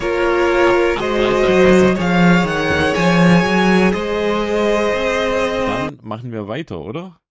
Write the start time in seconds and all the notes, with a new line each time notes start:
0.00 A#3 F4 A#4 C#5
0.96 G#3 F#4 C5 D#5
1.47 F#3
1.95 F3 G#4 C#5 F5
2.43 D#3 F#5
2.94 F3 G#5
3.43 F#3
3.92 G#3 C5 D#5
4.93 C4